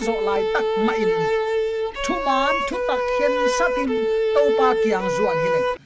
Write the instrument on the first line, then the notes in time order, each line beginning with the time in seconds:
violin
0.00 A4
1.94 C#5
2.71 B4
3.87 A4
4.99 B4